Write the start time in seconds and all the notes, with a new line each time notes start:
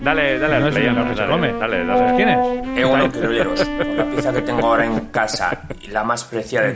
0.00 C#4
0.24 D#4
0.69 B3
1.18 A#3
1.70 B3
2.63 C4
3.12 D4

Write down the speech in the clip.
Dale, dale No al es un helado anda, que se dale, come. Dale, dale. ¿Sabes quién es? Eh, bueno, quiroleros, por la pieza que tengo ahora en casa y la más preciada